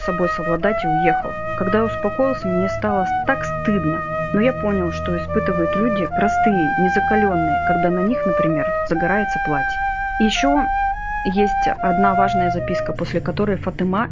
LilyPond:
\new Staff \with { instrumentName = "flute" } { \time 4/4 \tempo 4 = 148 dis''4. e''8 fis''4 dis''4~ | dis''2 e''4 fis''4 | dis''1~ | dis''4 d''2 f''4 |
g''2 f''4. dis''8 | d''4 dis''4 g''2~ | g''4. f''8 g''4 gis''4 | g''4 f''2 dis''4 | }